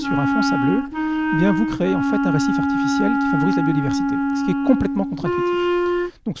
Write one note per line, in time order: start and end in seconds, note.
0.00 0.87 C#4
0.91 1.78 D#4
1.78 5.22 C#4
5.22 6.09 F4